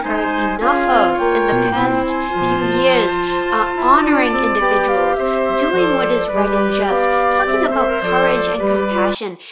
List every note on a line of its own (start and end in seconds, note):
0.00 0.60 G#3
0.00 0.57 D#4
0.00 0.59 C5
0.00 0.59 G#5
0.59 0.88 C#4
0.59 1.74 F4
0.59 1.13 G#4
0.59 1.18 F5
0.88 1.16 C4
1.13 1.70 C#5
1.13 2.04 G5
1.19 1.73 A#3
1.73 2.30 C4
1.73 2.29 E4
1.73 4.00 C5
2.06 2.60 G#5
2.29 4.57 F4
2.35 3.44 F3
2.60 4.60 A5
3.44 3.73 F4
3.75 4.03 E4
4.00 4.31 D4
4.00 5.15 D5
4.31 4.58 C4
4.58 5.15 B3
4.58 5.72 G4
4.58 4.88 G5
4.88 5.15 F5
5.15 5.72 C4
5.15 6.27 C5
5.15 5.72 E5
5.72 6.29 F3
5.72 6.31 A4
5.72 6.87 D5
6.27 6.87 G3
6.27 7.72 G4
6.27 6.85 B4
6.87 7.45 B3
6.87 7.70 D5
6.87 7.44 F5
7.45 8.02 C4
7.45 8.02 E5
7.70 7.86 A4
7.70 8.56 C5
7.87 8.01 A#4
8.02 8.59 F3
8.02 8.58 A4
8.02 9.15 D5
8.58 9.15 G3
8.58 8.87 G4
8.58 9.15 B4
8.90 9.15 F4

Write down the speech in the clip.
heard enough of in the mm-hmm. past few mm-hmm. years. Uh, honoring individuals, doing what is right and just, talking about courage and compassion,